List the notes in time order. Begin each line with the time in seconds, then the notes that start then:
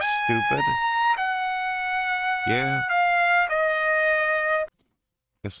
0.00 G#5
0.57 A#5
1.17 F#5
2.89 F5
3.49 D#5